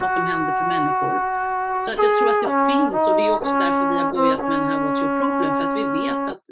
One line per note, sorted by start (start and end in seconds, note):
0.00 1.94 F#4
1.97 2.45 G#4
2.45 2.91 C#4
2.91 3.40 D#4
3.43 4.14 C#4
4.14 4.38 C4
4.39 6.34 C#4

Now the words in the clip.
vad som händer för människor. Så att jag tror att det finns, och det är också därför vi har börjat med den här What's your problem, för att vi vet att